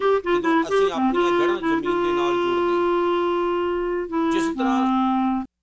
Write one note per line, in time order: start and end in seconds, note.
0.00 0.21 G4
0.23 0.41 F4
0.41 0.64 E4
0.67 0.90 G4
0.94 1.12 C4
1.12 1.58 F4
1.59 1.81 E4
1.82 4.08 F4
4.08 4.54 E4
4.54 5.45 C4